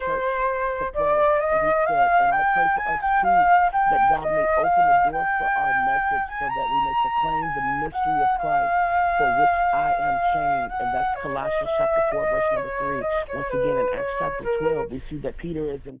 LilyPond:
\new Staff \with { instrumentName = "flute" } { \time 4/4 \tempo 4 = 129 c''2 d''4 dis''4 | f''4 g''4 gis''8 g''8 f''4 | g''4 dis''4 f''4 g''4~ | g''4. gis''8 ais''2 |
gis''4 fis''4 f''2~ | f''2. fis''4 | cis''8 dis''8 e''4 dis''4 cis''4 | dis''8 cis''8 b'4 cis''4 ais'4 | }